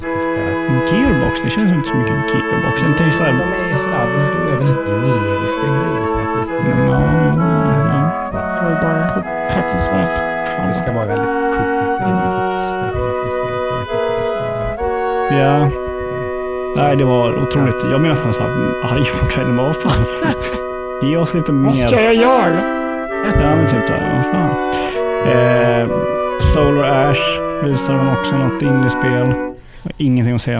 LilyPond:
<<
  \new Staff \with { instrumentName = "flute" } { \time 4/4 \tempo 4 = 65 b'2 cis''2 | d''4 b'4 cis''4 b'4 | cis''4 dis''4 e''2 | fis''2 dis''4 e''4 |
fis''4 dis''2.~ | dis''1 | e''2 fis''4 e''4 | d''8 cis''8 d''4 cis''4 b'4 | }
  \new Staff \with { instrumentName = "oboe" } { \time 4/4 gis'2 a'2~ | a'4 b'4. a'8 gis'8 fis'8 | e'4 fis'4 gis'2 | fis'4 ais'4 b'2 |
cis''4 b'2.~ | b'1 | g'4 a'4. b'8 cis''4 | b'2 ais'4 fis'4 | }
  \new Staff \with { instrumentName = "clarinet" } { \time 4/4 e'1 | fis'4 e'2~ e'8 d'8 | cis'8 b8 a4 b2 | cis'4 fis'2 gis'4 |
fis'1~ | fis'1 | e'4 g'4 fis'2~ | fis'4 g'8 e'8 cis'8 d'16 e'16 d'4 | }
  \new Staff \with { instrumentName = "bassoon" } { \time 4/4 e2 a4 gis4 | fis4 gis4 a4 e4 | a8 gis8 fis4 e2 | ais4 fis4 b4 ais8 gis8 |
ais4 b2.~ | b1 | c'4 cis'4 d'4 ais4 | b4 e4 fis4 b,4 | }
>>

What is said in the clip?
typiska... Gearbox, det känns inte så mycket gearbox. Jo, Det är så jo, här, de är sådär, de, de gör väldigt generiska grejer på något vis jag. ja, jo, Eh, jo. Det var ju bara hack and slash. Det ska vara väldigt coolt, det är lite Mm. hipster på något vis. Eller något. Jag vet inte, det ska vara väldigt... Ja, eh, nej det var otroligt. Jag blev nästan så här arg på. Bara, Vad fan, ge oss lite Vad ska mer. jag göra? Ja, men typ så här, vad fan. mm. Eh, Solar Ash visar de också något indiespel. Ingenting att säga